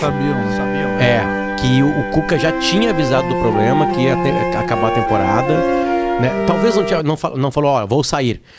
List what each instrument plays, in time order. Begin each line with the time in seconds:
0.00 double bass G3, viola D4, violin B4, flute G5
2.34 double bass C4, viola E4, violin C5
3.11 double bass F3, viola F4, flute A5
3.50 double bass G3, violin A#4, flute G5
3.89 double bass F3, violin C5, flute G#5
4.69 double bass A#3, violin C#5, flute G5
5.06 double bass C4, viola E4, violin C5
5.45 double bass C#4, viola F4, flute F5
5.84 violin A#4
6.23 double bass G3, viola G4, flute E5